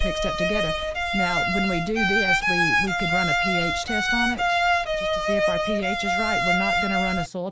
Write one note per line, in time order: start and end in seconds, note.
0.00 0.94 D#5
0.94 1.91 F5
1.95 2.41 G5
2.41 2.87 G#5
2.87 3.84 F5
3.87 4.35 F#5
4.38 4.85 F5
4.85 5.81 D#5
5.81 7.26 F5